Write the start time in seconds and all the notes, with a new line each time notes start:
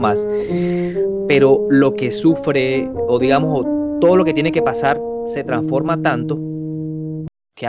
0.00 G#3
0.49 F3
0.93 G3
1.36 G#3
2.26 C#4
2.71 C4
2.95 A#3
3.20 C4
3.62 D4
4.09 D#4
4.56 A#3
5.45 D#3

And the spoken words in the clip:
más. Pero lo que sufre o digamos todo lo que tiene que pasar se transforma tanto que